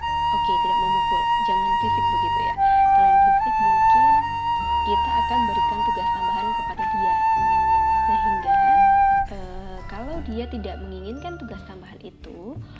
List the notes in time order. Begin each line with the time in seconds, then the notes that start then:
0.00 A#5
2.55 G5
3.38 A5
4.20 A#5
6.76 A5
8.43 G5